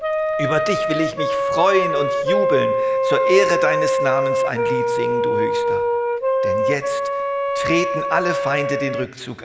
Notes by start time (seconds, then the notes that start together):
0.00 D#5
1.14 C#5
2.24 C5
4.54 A#4
6.20 C5
6.79 C#5